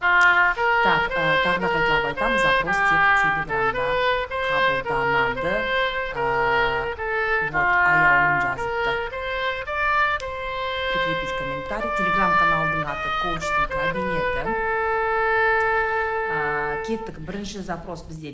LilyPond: \new Staff \with { instrumentName = "oboe" } { \time 4/4 \tempo 4 = 112 f'4 ais'4 c''4 ais'4 | c''4 g'4. a'8 b'4 | c''4 ais'4 c''4. ais'8~ | ais'4 a'4 f'2 |
ais'4 c''4 d''4 c''4~ | c''2 d''2 | dis''4 d''8 c''8 b'4 a'4~ | a'1 | }